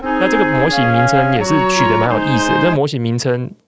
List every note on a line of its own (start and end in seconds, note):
0.00 0.68 C4
0.00 0.70 D#4
0.00 1.39 G#4
0.00 0.70 G#5
0.68 1.37 C#4
0.68 1.39 C#4
0.68 1.39 F5
1.38 2.07 F#3
1.38 1.75 F#4
1.38 2.08 C#5
1.38 2.07 A#5
1.75 2.06 F4
2.06 2.76 G#3
2.06 2.75 D#4
2.06 2.76 C5
2.06 2.76 G#5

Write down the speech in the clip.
那这个模型名称也是取得蛮有意思的，这个模型名称